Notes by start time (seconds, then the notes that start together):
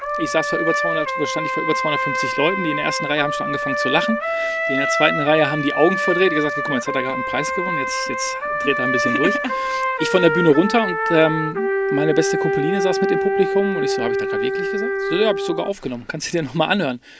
0.00 D5
1.05 C5
3.16 D5
4.21 E5
5.26 D5
6.86 C5
8.41 D5
9.48 C5
9.98 A#4
10.53 A4
11.55 G4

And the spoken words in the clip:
Ich saß vor über 200, stand ich vor über 250 Leuten, die in der ersten Reihe haben schon angefangen zu lachen. Die in der zweiten Reihe haben die Augen verdreht, gesagt, guck mal, jetzt hat er gerade einen Preis gewonnen, jetzt, jetzt dreht er ein bisschen durch. ich von der Bühne runter und ähm, meine beste Kumpeline saß mit im Publikum und ich so, habe ich da gerade wirklich gesagt? So, ja, habe ich sogar aufgenommen, kannst du dir nochmal anhören.